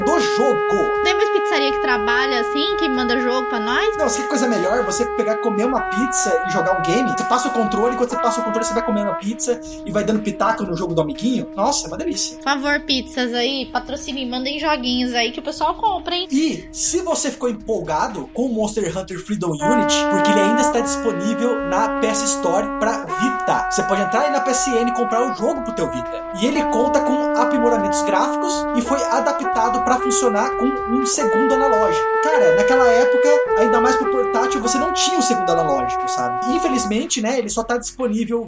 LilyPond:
\new Staff \with { instrumentName = "trombone" } { \time 4/4 \tempo 4 = 52 gis'1~ | gis'4 fis'2 e'4 | dis'1~ | dis'1~ |
dis'4 d'4 cis'2 | fis'2 e'4 d'4~ | d'4 e'8 fis'8 g'4 a'4 | b'4 a'8 g'8 fis'2 | }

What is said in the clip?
do jogo. Tem mais pizzaria que trabalha assim, que manda jogo pra nós? Não, você quer coisa melhor? Você pegar, comer uma pizza e jogar um game? Você passa o controle, quando você passa o controle, você vai comendo a pizza e vai dando pitaco no jogo do amiguinho. Nossa, é uma delícia. Por favor, pizzas aí, patrocine, mandem joguinhos aí que o pessoal compra, hein? E se você ficou empolgado com o Monster Hunter Freedom Unity, porque ele ainda está disponível na PS Store para Vita. Você pode entrar aí na PSN e comprar o jogo pro teu Vita. E ele conta com aprimoramentos gráficos e foi adaptado para funcionar com um segundo analógico. Cara, naquela época, ainda mais pro portátil, você não tinha o segundo analógico, sabe? Infelizmente, né, ele só tá disponível